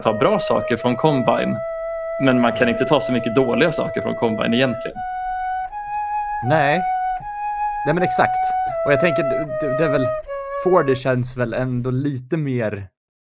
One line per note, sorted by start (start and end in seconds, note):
0.00 0.75 D#5
0.75 4.91 E5
4.91 5.67 F#5
5.70 6.42 G#5
6.42 7.18 F#5
7.19 7.95 G#5
7.96 8.69 F#5
8.69 9.45 E5
9.46 10.22 D#5
10.26 11.02 C#5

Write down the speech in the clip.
ta bra saker från combine men man kan inte ta så mycket dåliga saker från combine egentligen. Nej. Nej men exakt. Och jag tänker, det, det är väl, Fordy känns väl ändå lite mer